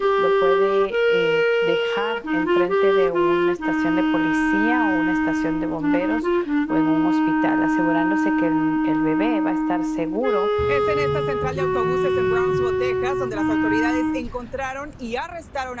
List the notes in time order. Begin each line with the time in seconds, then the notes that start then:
0.00 G4
0.89 A#4
2.24 D#4
2.45 F4
2.67 G4
3.11 F4
3.58 D#4
5.79 D4
5.98 D#4
6.21 F4
6.44 D4
6.65 D#4
10.20 G#4
11.55 F#4
13.32 D#4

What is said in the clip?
lo puede eh, dejar enfrente de una estación de policía o una estación de bomberos o en un hospital, asegurándose que el, el bebé va a estar seguro. Es en esta central de autobuses en Brownsville, Texas, donde las autoridades encontraron y arrestaron